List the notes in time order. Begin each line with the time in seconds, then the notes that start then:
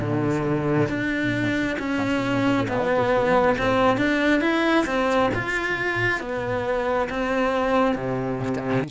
0.00 D3
0.88 D4
1.78 C#4
2.68 B3
3.57 C4
3.97 D4
4.40 E4
4.86 C4
5.34 F4
6.20 B3
7.09 C4
7.95 C3